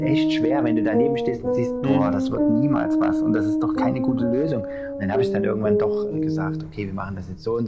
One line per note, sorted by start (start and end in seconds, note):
0.00 0.92 D#4
0.92 1.38 A#3
1.43 1.85 B3
1.85 2.32 C4
2.36 2.81 D4
2.81 3.75 D#4
3.75 4.19 C4
4.19 5.12 C#4
5.12 5.59 G3
5.63 6.10 G#3
6.10 6.57 D#3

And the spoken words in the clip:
echt schwer, wenn du daneben stehst und siehst, Mhm. boah, das wird niemals was und das ist doch keine gute Lösung. Und dann habe ich dann irgendwann doch äh, gesagt, okay, wir machen das jetzt so und